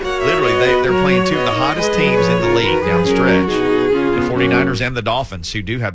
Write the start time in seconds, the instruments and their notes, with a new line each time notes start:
0.00 cello A#3, viola F#4, violin C#5 F#5
0.20 violin E5
0.42 cello B3, violin D#5
0.65 violin B4
0.86 cello F#3, violin A#4 C#5
1.10 violin C#5
1.31 cello B3, violin D#5
1.50 cello A#3, viola D#4
1.74 cello G#3, viola G#4, violin B4
1.95 cello F#3
2.16 cello F3, violin C#5
2.39 cello C#3, viola F4, violin A#4
2.62 cello D#3, viola F#4, violin B4
2.81 cello F3, viola G#4, violin G#4
3.02 cello F#3, viola C#4, violin A#4
3.28 violin F#4
3.47 cello B2, viola D#4, violin G#4
3.91 cello C#3, viola C#4, violin F4
4.14 viola B3
4.33 cello F#2, viola A#3, violin C#4 F#4